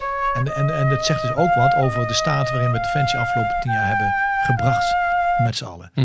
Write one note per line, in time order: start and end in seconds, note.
0.00 0.45 C#5
0.46 1.36 D#5
1.36 1.82 F5
1.82 2.73 D#5
2.73 3.64 F5
3.66 4.57 G5
4.57 5.48 F5